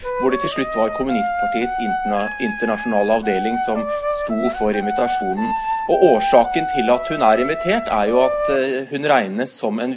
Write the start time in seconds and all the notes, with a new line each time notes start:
0.02 B4
0.28 C#5
0.51 D#5
1.07 F5
1.59 F#5
2.13 G#5
3.21 F#5
3.75 D5
4.29 E5
4.52 F#5
4.72 G5
4.81 F#5
5.36 A5
5.91 G5
6.43 F#5
6.92 E5
8.05 D5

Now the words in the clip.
hvor det til slutt var kommunistpartiets internasjonale avdeling som sto for invitasjonen. Og Årsaken til at hun er invitert, er jo at eh, hun regnes som en